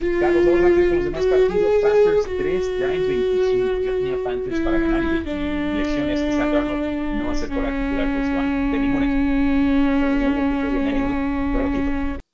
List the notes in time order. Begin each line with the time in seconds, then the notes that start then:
0.01 F4
1.15 F#4
1.49 G#4
2.25 F#4
4.50 E4
5.25 D4
7.48 C#4